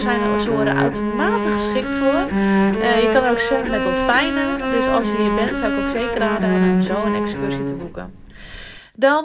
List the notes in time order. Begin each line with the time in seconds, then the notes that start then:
0.00 G#3
0.48 C#3
0.92 G#3
1.82 C#4
2.31 G3
2.73 A3
3.18 A#3
3.68 C4
4.15 C#4
4.59 C4
5.01 G#3
5.50 C#4
5.96 A#3
6.17 G#3
6.39 F#3
6.88 G#3
7.33 C#3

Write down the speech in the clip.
zijn Azoren automaten geschikt voor. Uh, je kan er ook zwemmen met dolfijnen. Dus als je hier bent, zou ik ook zeker aanraden om zo een excursie te boeken. Dan